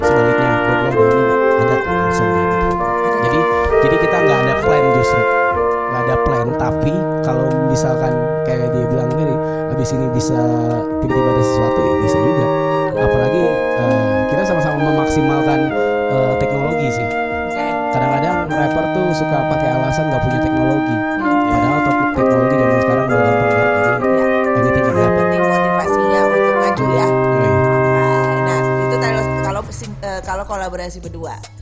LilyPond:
<<
  \new Staff \with { instrumentName = "trumpet" } { \time 4/4 \tempo 4 = 65 ais'4 c''2 d''4 | dis''4 f''4 d''4 g''4~ | g''1 | ais''2 gis''2 |
g''4 f''2. | g''2. f''4 | dis''4 f''4 dis''8 d''8 dis''4 | d''4 c''2. | }
  \new Staff \with { instrumentName = "horn" } { \time 4/4 f'4. g'8 a'4 ais'4~ | ais'4 c''4 ais'2~ | ais'1 | c''4 cis''4 c''2 |
ais'4 c''4 ais'2~ | ais'1 | c''4 d''4 c''2 | b'4 g'2. | }
  \new Staff \with { instrumentName = "trombone" } { \time 4/4 d'4 c'4 f'2 | g'4 f'2 dis'4~ | dis'1 | g'2 dis'2~ |
dis'2. d'4 | dis'2. f'4 | g'4 gis'4 g'4 gis'8 f'8 | d'8 g'16 f'16 dis'2. | }
  \new Staff \with { instrumentName = "tuba" } { \time 4/4 ais4 a4 f4 ais4 | a8 g8 a4 ais4 dis4~ | dis2. dis'4~ | dis'4 dis4 gis8 ais8 c'8 cis'8 |
dis'4 gis4 ais2 | dis2 dis'4 d'4 | c'4 b4 c'4 f4 | g4 c2. | }
>>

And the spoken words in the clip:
Sebaliknya, Bon lo ada ini nggak? Ada, langsung jadi gitu. Ada jadi jadi kita nggak ada plan justru, nggak ada plan. Tapi kalau misalkan kayak dia bilang tadi, abis ini bisa tiba-tiba ada sesuatu ya bisa juga. Oke. Apalagi eh, kita sama-sama memaksimalkan eh, teknologi sih. Oke. Kadang-kadang rapper tuh suka pakai alasan nggak punya teknologi. Hmm. Padahal tok- teknologi zaman sekarang udah gampang banget. Jadi Ya. anything can Yang happen. penting motivasinya untuk maju ya. Yoi. Oke, nah itu tadi kalau eh, kalau kolaborasi berdua,